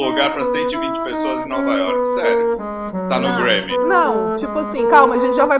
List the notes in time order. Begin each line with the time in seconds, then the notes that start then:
0.00 D#4
0.37 B3
0.71 E4
1.10 D#4
1.49 C#4
1.84 B3
2.20 A#3
2.57 G#3
2.92 F#3
3.68 B3
4.02 A3
4.40 G#3
4.75 A#3
5.12 B3